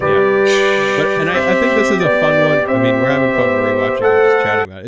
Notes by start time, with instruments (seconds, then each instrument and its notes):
0.00 tuba G3, trombone G4, horn B4, trumpet D5
1.32 tuba C4, horn C5, trumpet E5
1.99 tuba B3, trumpet D5, horn D5
2.66 tuba C4, horn C5, trumpet E5
3.34 tuba B3
4.00 tuba A3, trombone A4, trumpet F#5